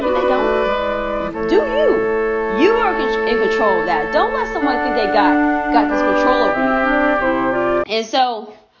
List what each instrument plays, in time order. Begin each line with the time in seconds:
0.00 bassoon B3, clarinet F#4, oboe B4, flute D5
0.35 bassoon A3
0.65 bassoon G#3, clarinet E4
1.33 bassoon A3, oboe A4, flute C#5
4.58 bassoon D4, clarinet D4, flute F#5
5.88 bassoon B3, oboe G4, flute D5
6.53 bassoon C4, clarinet C4, flute E5
6.83 clarinet D4
6.90 flute D5
7.18 bassoon C3, clarinet E4, flute C5
7.51 clarinet F4, flute D5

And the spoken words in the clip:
you. They don't. Do you? You are in control of that. Don't let someone think they got, got this control over you. And so